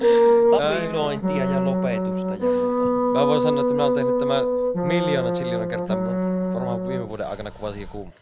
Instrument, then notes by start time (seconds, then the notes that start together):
bassoon
0.00 A#3
0.61 G#3
1.21 F#3
2.38 B3
4.73 F3
5.87 F#3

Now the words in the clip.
Stabilointia ja lopetusta ja muuta. Mä voin sanoa, että minä olen tehnyt tämän miljoona chiljoona kertaa. Mä varmaan viime vuoden aikana kuvasin joku...